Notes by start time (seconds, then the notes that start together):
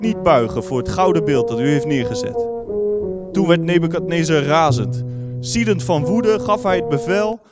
0.02 F#3
0.98 G#3
1.33 A#3
1.99 B3
2.32 A#3
2.68 G#3
3.02 F#3
3.32 E3
3.97 F#3
4.68 B2
5.99 B3
6.69 A#3